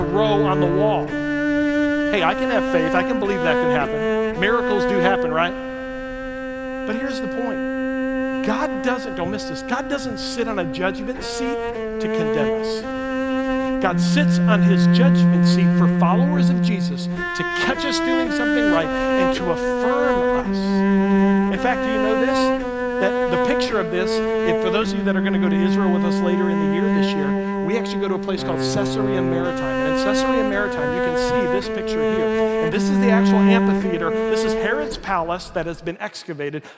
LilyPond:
\new Staff \with { instrumentName = "cello" } { \time 4/4 \tempo 4 = 55 d4 d'4 c'4 b8 a8 | b4 c'2.~ | c'2~ c'16 ais8 a4 c'16~ | c'8. f2. f'16~ |
f'16 e'8 d'8 c'8 b4 g4 c'16~ | c'8. b4 a4 g4~ g16~ | g2 c4 c'4 | b4 a4 g4 a4 | }